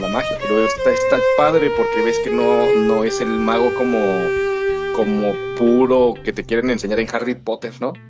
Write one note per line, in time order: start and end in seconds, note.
0.00 0.38 D#5
0.40 0.77 C#5
0.77 1.52 C5
1.52 2.26 A#4
2.26 3.02 G#4
3.04 6.08 G4